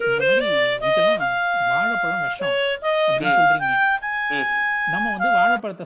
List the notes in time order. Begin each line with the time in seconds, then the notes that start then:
0.00 A#4
0.19 C5
0.39 D5
0.80 D#5
1.19 F5
2.39 C#5
2.81 D#5
3.22 F5
3.59 G5
4.01 G#5
5.18 F5